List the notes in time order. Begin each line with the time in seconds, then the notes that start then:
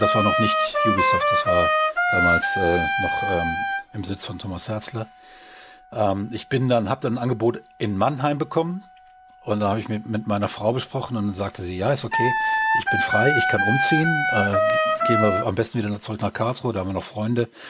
0.00 D#5
0.73 D5
0.97 C5
1.19 D5
1.45 D#5
1.95 F5
2.41 G5
3.85 F#5
12.11 A5
12.85 G5
13.09 F#5
13.57 G5
14.03 F#5
14.52 D#5
14.99 E5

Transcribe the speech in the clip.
Das war noch nicht Ubisoft, das war damals äh, noch ähm, im Sitz von Thomas Herzler. Ähm, ich bin dann, habe dann ein Angebot in Mannheim bekommen und da habe ich mit, mit meiner Frau besprochen und dann sagte sie, ja, ist okay, ich bin frei, ich kann umziehen. Äh, gehen wir am besten wieder zurück nach Karlsruhe, da haben wir noch Freunde.